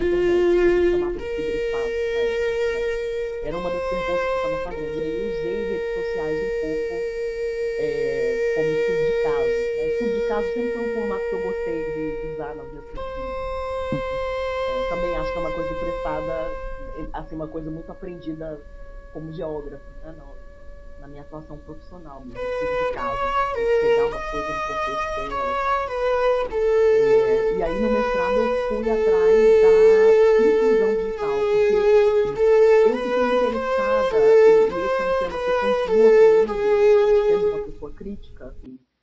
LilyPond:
\new Staff \with { instrumentName = "viola" } { \time 4/4 \tempo 4 = 51 f'4 ais'2 c''4 | ais'1~ | ais'2. c''4~ | c''2~ c''8 cis''4.~ |
cis''2. b'8 cis''8 | ais'8 dis''4 cis''8 b'8 a'4 b'8~ | b'8 a'2 gis'4 a'8 | b'8 c''8 a'8 c''8 b'8 a'8 gis'4 | }